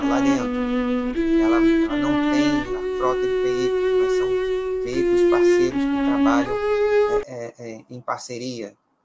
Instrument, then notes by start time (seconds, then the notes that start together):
viola
0.00 C#4
0.38 B3
1.14 E4
1.89 D4
2.65 F#4
4.93 F4
5.72 C#4
6.45 G#4